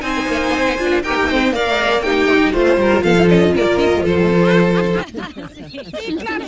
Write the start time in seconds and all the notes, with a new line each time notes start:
0.00 C4 D#4 C5 G#5
0.26 A#3
0.52 C4
0.79 D4 F4
1.02 D#4 G4 A#4 G5
1.28 C4 C5
1.53 A#3 A#4 D5 F5
2.02 D#4 G4 G5
2.28 D#4
2.52 A3 F4 C5
2.76 G3 A#4
3.03 F3 A4 F5
3.29 D#5
3.55 A#3 A#4 D5
3.78 D#5
4.02 F3 A4 C5
4.94 D#4